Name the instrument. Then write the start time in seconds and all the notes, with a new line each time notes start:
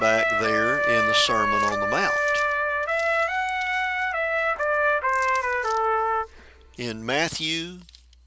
trumpet
0.00 E5
0.43 D5
1.27 C#5
1.70 D5
2.86 E5
3.27 F#5
4.13 E5
4.58 D5
5.02 C5
5.42 B4
5.64 A4